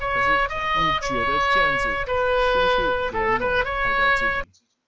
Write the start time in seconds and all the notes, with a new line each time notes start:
0.00 C#5
0.49 D#5
1.01 C#5
2.07 B4
3.13 A4
3.40 B4
3.64 C#5